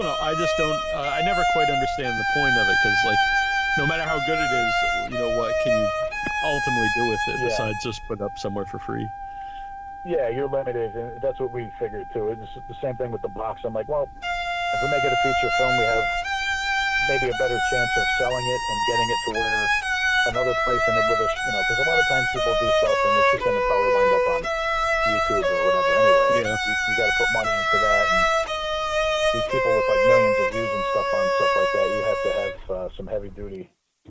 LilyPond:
\new Staff \with { instrumentName = "violin" } { \time 4/4 \tempo 4 = 59 dis''4 f''4 g''2 | f''4 dis''4 gis''2 | g''1~ | g''2 f''2 |
g''4 fis''4 ais''4 gis''8 fis''8 | e''4 fis''4 dis''8 cis''8 b'4 | e''4 cis''4 fis''4 e''4 | dis''4 c''4 cis''2 | }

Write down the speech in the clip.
And I just don't, uh, I never quite understand the point of it because, like, no matter how good it is, you know, what can you ultimately do with it yeah. besides just put up somewhere for free? Yeah, you're limited, and that's what we figured too. It's the same thing with the box. I'm like, well, if we make it a feature film, we have maybe a better chance of selling it and getting it to where another place and it with a you know because a lot of times people do stuff and it's just going to probably wind up on YouTube or whatever anyway. Yeah, you, you got to put money into that and these people with like millions of views and stuff on stuff like that, you have to have uh, some heavy duty